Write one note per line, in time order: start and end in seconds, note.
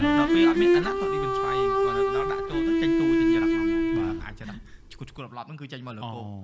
0.00 0.27 D4
0.27 0.54 E4
0.54 0.82 F4
0.83 2.50 G4
2.52 4.19 E4